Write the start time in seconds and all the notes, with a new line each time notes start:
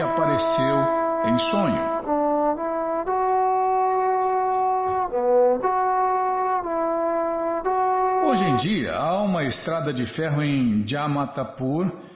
0.00 E4
2.06 D4
2.56 E4
3.06 F#4
5.08 B3
5.62 F#4
6.63 E4
7.64 F#4